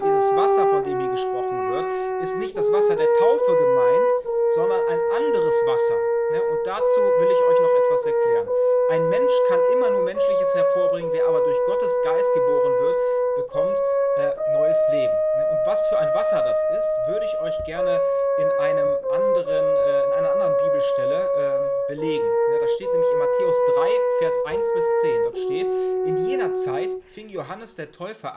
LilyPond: \new Staff \with { instrumentName = "horn" } { \time 4/4 \tempo 4 = 71 g'4 fis'2 gis'8 ais'8 | b'4 ais'2. | b'4. ais'8 b'2 | cis''4 b'2. |
cis''4 dis''2.~ | dis''4 cis''4. c''8 cis''4~ | cis''2 ais'4 b'4~ | b'4 ais'4 fis'2 | }